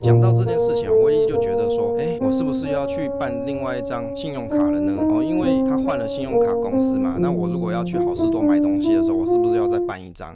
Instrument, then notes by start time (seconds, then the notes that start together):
tuba
0.03 A#2
0.45 A#3
0.87 A3
1.32 A#3
2.20 C4
2.63 C#4
4.50 D4
4.97 D#4
5.41 C4
5.83 C#4
6.31 A#3
6.70 C4
7.16 F3
7.93 F4
8.18 E4
8.39 D4
8.83 E4
9.26 F4